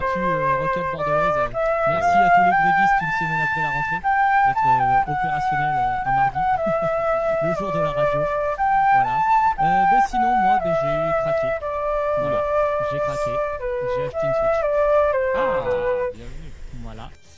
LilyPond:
\new Staff \with { instrumentName = "flute" } { \time 4/4 \tempo 4 = 119 c''2 d''4 e''4 | f''4 g''4 a''2 | g''4 a''8 g''8 fis''2 | g''8 fis''8 e''2 d''4~ |
d''4 g''4 a''4 g''4 | fis''4 e''2 d''4~ | d''2. b'4 | e''4 d''4 c''4 b'4 | }